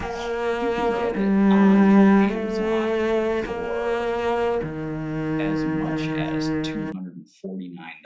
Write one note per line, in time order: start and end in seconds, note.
0.00 1.14 A#3
1.15 2.29 G3
2.29 3.44 A3
3.45 4.60 A#3
4.63 6.92 D#3